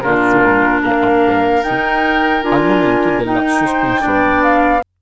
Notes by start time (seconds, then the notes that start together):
0.00 A#2 D4 F4 A#4
0.81 A#3 A#4 F5
1.62 D#4 G5
2.42 D4 F4 G#5
3.23 D#4 G5
3.65 C5
3.99 D4 D5
4.05 B3
4.43 F5